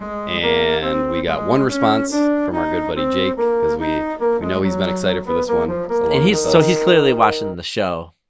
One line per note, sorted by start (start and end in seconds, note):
0.00 0.40 G#3
0.42 0.81 A#3
0.81 1.23 C4
1.27 1.68 G#3
1.68 2.10 C#4
2.10 2.52 D4
2.52 2.94 D#4
2.95 3.36 C4
3.36 3.78 A#3
3.78 4.19 D#4
4.19 4.40 A#3
4.40 4.61 G#3
4.62 5.25 F#3
5.25 5.46 B3
5.47 5.67 A#3
5.67 5.87 F3
5.87 6.29 A#3
6.30 7.55 D#3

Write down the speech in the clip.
and we got one response from our good buddy Jake because we we know he's been excited for this one. And he's so he's clearly watching the show.